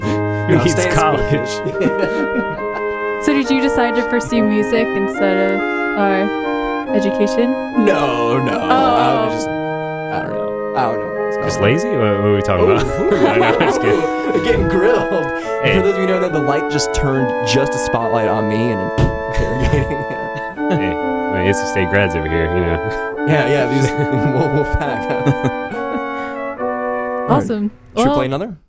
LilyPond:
<<
  \new Staff \with { instrumentName = "trumpet" } { \time 4/4 \tempo 4 = 70 c''2 ais'4 c''4 | ais'4 dis''4 f''4 g''4 | gis''2 g''2 | dis''2. e''4 |
fis''4 gis''4 e''4 fis''4 | gis''4 a''2. | fis''4 g''2 fis''4~ | fis''4 g''4 fis''8. e''16 d''4 | }
  \new Staff \with { instrumentName = "horn" } { \time 4/4 gis'2 ais'4 gis'4 | ais'4 gis'8 g'8 f'4 ais'4 | c''4 ais'2. | c''2. cis''4 |
b'2 cis''8 b'8 a'4 | b'4 cis''2. | a'4 b'4 a'2~ | a'4 b'4 cis''4 b'4 | }
  \new Staff \with { instrumentName = "trombone" } { \time 4/4 dis'1 | d'4 dis'4 ais'8 gis'8 g'8 f'8 | dis'4 f'4 dis'2~ | dis'4 gis'2. |
fis'4 e'4 a'8 g'8 fis'8 e'8 | d'4 e'2. | d'2 e'4 d'4~ | d'2 cis'4 fis'4 | }
  \new Staff \with { instrumentName = "tuba" } { \time 4/4 gis,4 gis4 g4 gis4 | ais4 c'4 d'4 dis'8 d'8 | c'4 d'4 dis'4 dis4 | gis2. cis'4 |
dis'4 e'4 a4 d'8 cis'8 | b4 a2. | d'8 c'8 b4 cis'4 d'4~ | d'8 cis'8 b4 ais4 b4 | }
>>